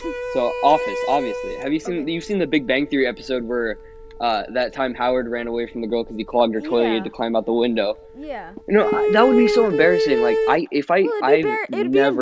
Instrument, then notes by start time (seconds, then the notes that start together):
violin
0.00 B4
1.71 A4
8.81 G#4
9.70 A4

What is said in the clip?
So Office, obviously. Have you seen Okay. you've seen the Big Bang Theory episode where uh, that time Howard ran away from the girl because he clogged her toilet, he Yeah. had to climb out the window. Yeah. You know, I, that would be so embarrassing. Like I, if I, Well, be, I've it'd be never.